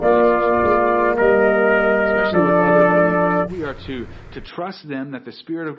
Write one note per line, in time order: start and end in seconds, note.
0.00 0.58 A#3
0.00 2.33 A#3
0.00 1.17 F4
0.00 1.15 D5
0.62 1.19 G#3
1.17 2.31 G3
1.17 2.32 A#4
1.17 2.33 D#5
2.31 3.46 F3
2.31 3.48 D4
2.31 3.48 A4
2.31 3.48 D5